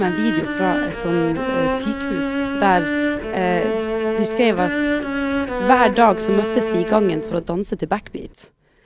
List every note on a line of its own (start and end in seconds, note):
0.00 0.44 D#4
0.44 0.90 D4
0.92 1.35 A#3
1.35 1.81 C4
1.81 2.72 C#4
2.72 3.18 D4
3.22 4.57 A3
4.57 5.02 D4
5.02 5.48 C#4
5.48 5.93 B3
5.93 7.31 A3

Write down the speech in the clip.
meg en video fra et sånn uh, sykehus der uh, de skrev at hver dag så møttes de i gangen for å danse til backbeat.